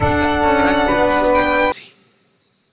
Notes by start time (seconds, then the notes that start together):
0.00 D4 A4 F#5
0.43 C#4
0.86 B3 B4
1.33 G5